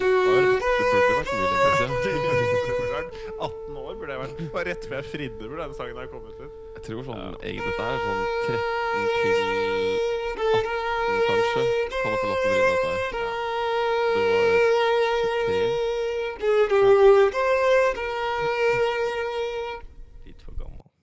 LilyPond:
\new Staff \with { instrumentName = "violin" } { \time 4/4 \tempo 4 = 97 fis'4 b'4 cis''4 b'4~ | b'4 a'2.~ | a'1~ | a'16 ais'2.~ ais'8.~ |
ais'8. a'8 ais'2 c''8.~ | c''4~ c''16 ais'2~ ais'8.~ | ais'2~ ais'8 gis'8 g'4 | c''4 ais'2. | }